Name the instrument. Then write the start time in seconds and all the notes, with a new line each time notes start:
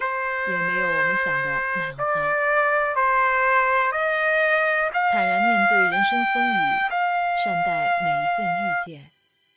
trumpet
0.00 C5
1.98 D5
2.95 C5
3.92 D#5
4.93 F5
5.92 G5
6.90 F5